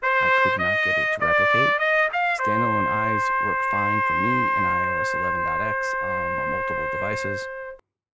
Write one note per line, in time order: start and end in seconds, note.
0.02 0.58 C5
0.58 1.18 D#5
1.19 1.78 D5
1.78 2.08 D#5
2.12 2.38 F5
2.38 7.78 C5